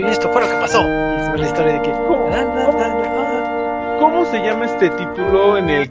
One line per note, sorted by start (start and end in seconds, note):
0.00 0.69 A#3
0.00 0.69 D4
0.00 5.84 A#4
0.00 0.69 F5
0.69 1.40 D#3
0.69 1.37 D#4
0.69 1.38 G5
1.39 5.19 A#3
1.39 5.17 D4
1.39 5.17 F5
5.17 5.84 G3
5.17 5.84 E4
5.17 5.84 G5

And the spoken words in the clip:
y esto fue lo que pasó. Y se ve la historia de que... ¿Cómo, ah. ¿Cómo se llama este título en el